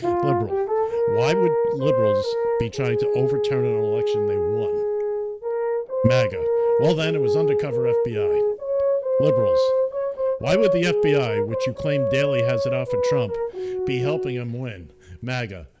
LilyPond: \new Staff \with { instrumentName = "horn" } { \time 4/4 \tempo 4 = 133 f'4 g'8 a'8 ais'2 | c''4 ais'4 gis'2~ | gis'1 | ais'4 c''4 ais'4. gis'8~ |
gis'4 ais'4 gis'4 cis''4 | c''2 cis''8 c''8 cis''4 | gis'4 ais'8 c''8 cis''2~ | cis''8 b'4 ais'8 fis'2 | }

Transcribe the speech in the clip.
Liberal. Why would liberals be trying to overturn an election they won? MAGA. Well, then it was undercover FBI. Liberals. Why would the FBI, which you claim daily has it out for Trump, be helping him win? MAGA.